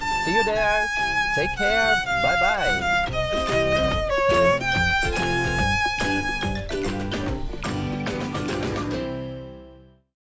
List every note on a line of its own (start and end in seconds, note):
0.00 0.51 A5
0.55 1.56 G#5
1.56 2.05 F#5
2.05 2.57 F5
2.57 2.81 F#5
2.81 3.06 F5
3.12 4.09 D#5
4.09 4.60 C#5
4.60 5.11 G5
5.12 6.65 G#5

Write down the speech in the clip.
See you there. Take care. Bye bye.